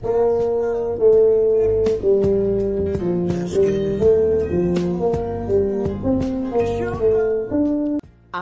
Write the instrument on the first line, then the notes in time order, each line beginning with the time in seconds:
tuba
0.03 A#3
0.99 A3
2.01 G3
3.00 F3
3.53 G3
3.99 A3
4.50 F3
5.00 A#3
5.47 G3
6.03 C4
6.51 A#3
6.99 A3
7.50 D4